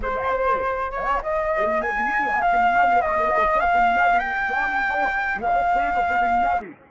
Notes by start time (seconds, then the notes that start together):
0.02 C5
0.91 C#5
1.22 D#5
1.81 G#5
2.41 F5
3.01 D#5
3.59 F5
4.19 G5
5.41 F5